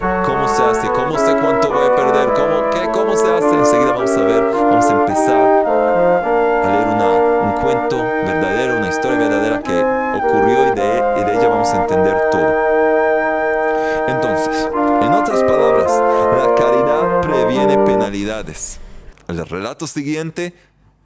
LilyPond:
<<
  \new Staff \with { instrumentName = "flute" } { \time 4/4 \tempo 4 = 106 cis''2 e''4 d''4~ | d''4 cis''4 d''4 e''4 | f''4 g''4 f''2~ | f''2 g''2~ |
g''4 gis''4 g''4 f''4~ | f''4 g''2.~ | g''2 f''4 dis''4 | f''8 dis''8 d''4 c''4 ais'4 | }
  \new Staff \with { instrumentName = "horn" } { \time 4/4 a'2 gis'8 ais'8 b'4~ | b'4 a'2 ais'4~ | ais'8 a'8 g'4 c''4 ais'4~ | ais'1~ |
ais'4 c''4 g'4 c''4 | ais'1~ | ais'2. c''4~ | c''4. ais'4 a'8 g'4 | }
  \new Staff \with { instrumentName = "trombone" } { \time 4/4 fis'2 e'4 fis'4 | e'2 f'4 g'4 | f'4 dis'2 d'4~ | d'2 dis'2~ |
dis'1 | d'4 dis'2.~ | dis'2 f'4 g'4 | f'2~ f'8 dis'8 d'4 | }
  \new Staff \with { instrumentName = "bassoon" } { \time 4/4 fis8 gis8 a8 b8 cis'4 b8 a8 | gis4 a4 d'4 cis'4 | d'4 dis'4 a8 f8 ais4~ | ais2 dis'2 |
d'4 c'4 ais4 gis4 | ais4 dis2.~ | dis4 dis'4 d'4 c'8 ais8 | a4 ais4 f4 g4 | }
>>